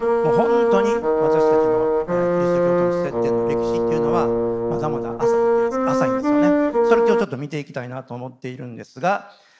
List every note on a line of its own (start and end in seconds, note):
0.00 1.01 A#3
1.01 2.04 D#3
2.06 3.10 F3
3.10 5.17 A#2
5.19 5.70 A#3
5.70 6.22 C4
6.22 6.72 D4
6.72 7.24 A#3